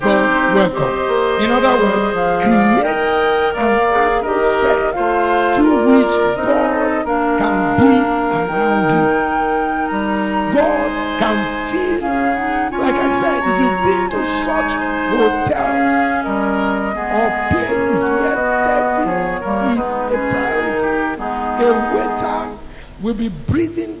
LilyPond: <<
  \new Staff \with { instrumentName = "flute" } { \time 4/4 \tempo 4 = 85 c''4 dis''2 f''4 | g''4 f''4 dis''4 f''4 | d''4 dis''4 f''2 | g''2 ais''4 gis''4~ |
gis''4 f''8 fis''8 gis''4 ais''4 | gis''4. fis''8 f''4 dis''4~ | dis''4 cis''4 dis''4 cis''4 | b'4 ais'4 gis'2 | }
  \new Staff \with { instrumentName = "oboe" } { \time 4/4 g'4 c''2~ c''8 d''8 | dis''4 d''4 ais'4 c''4 | ais'4. a'8 ais'2~ | ais'2. c''4~ |
c''4 gis'4 cis''2 | c''8 cis''8 c''4 gis'4 ais'4 | gis'4. fis'4. gis'8 ais'8 | dis'8 gis'4 g'8 dis'2 | }
  \new Staff \with { instrumentName = "clarinet" } { \time 4/4 dis'4 g'4 gis'2 | ais'4. gis'8 g'4 f'4~ | f'4 dis'4 d'2 | dis'1~ |
dis'4 cis'8 dis'8 f'4 fis'8 f'8 | dis'2 cis'2 | b4 cis'4 b4. ais8 | b8 cis'8 dis'4 b2 | }
  \new Staff \with { instrumentName = "bassoon" } { \time 4/4 c'4. ais8 gis8 g8 f4 | dis4 ais4 dis4 a4 | ais4 c'4 ais8 gis8 ais4 | dis2 g4 gis4~ |
gis4 cis4 cis'4 fis4 | gis2 cis'4 g4 | gis4 ais4 b4 f8 g8 | gis4 dis4 gis2 | }
>>